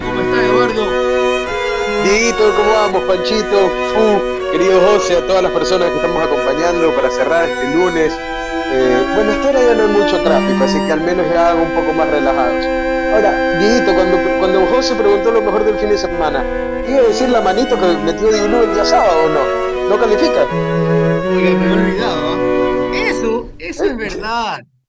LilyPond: <<
  \new Staff \with { instrumentName = "violin" } { \time 4/4 \tempo 4 = 82 b'4 dis''4 f''4 fis''4 | dis''2 cis''4 dis''4~ | dis''2 fis''4 g''4~ | g''4 a''4 ais''4 g''4~ |
g''1~ | g''2. fis''4~ | fis''4 e''2 dis''4 | cis''2 b'2 | }
  \new Staff \with { instrumentName = "violin" } { \time 4/4 fis'4 b'2 cis''4 | b'2 cis''4 b'4~ | b'1 | cis''4 d''2 c''4~ |
c''1~ | c''1~ | c''4 gis'4 cis''4 b'4~ | b'4 ais'4 fis'2 | }
  \new Staff \with { instrumentName = "viola" } { \time 4/4 dis'4 fis'4 gis'4 fis'4~ | fis'1~ | fis'2. e'4~ | e'4 f'2 e'4~ |
e'1~ | e'1 | dis'4 e'4 fis'2 | gis'4 fis'8 e'8 d'2 | }
  \new Staff \with { instrumentName = "cello" } { \time 4/4 b,4 b4 ais8 gis8 ais4 | b2 ais4 b4~ | b2. e'4 | cis'4 d'4 g4 c'4~ |
c'1~ | c'2 b4 a4 | gis4 cis'8 b8 ais4 b4 | e4 fis4 b,2 | }
>>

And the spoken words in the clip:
¿Cómo está, Eduardo? Dito, ¿cómo vamos, Panchito? Fu, querido José, a todas las personas que estamos acompañando para cerrar este lunes. Eh, bueno, hasta ahora ya no hay mucho tráfico, así que al menos ya hagan un poco más relajados. Ahora, Dieguito, cuando, cuando José preguntó lo mejor del fin de semana, ¿te iba a decir la manito que metió Di Blue el día sábado o no? ¿No califica? Oiga, me he olvidado, ¿ah? Eso, eso es verdad.